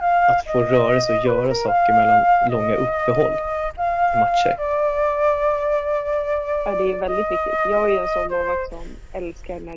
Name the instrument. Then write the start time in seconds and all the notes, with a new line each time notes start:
flute
0.00 F5
0.46 D#5
1.25 B4
1.48 A#4
1.67 F5
2.48 D#5
3.77 F5
4.57 D5
7.05 D#5
8.29 C5